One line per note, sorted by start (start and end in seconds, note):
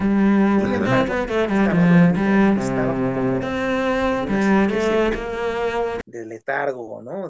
0.00 0.85 G3
0.85 1.07 C4
1.07 1.28 B3
1.28 1.48 A3
1.48 1.70 G3
1.72 2.15 F3
2.15 2.56 G3
2.56 3.41 C3
3.42 4.27 C4
4.28 4.69 G3
4.69 5.12 A3
5.14 6.00 A#3